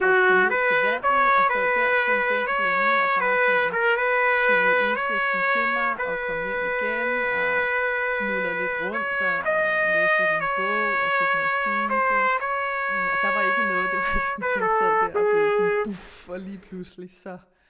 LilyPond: \new Staff \with { instrumentName = "trumpet" } { \time 4/4 \tempo 4 = 121 fis'4 b'4 cis''4 b'4~ | b'4 cis''4. b'4 ais'8 | b'2 cis''2 | b'1~ |
b'2 cis''4 dis''4~ | dis''4 cis''2. | c''4 cis''2.~ | cis''4 b'8 a'4 gis'4. | }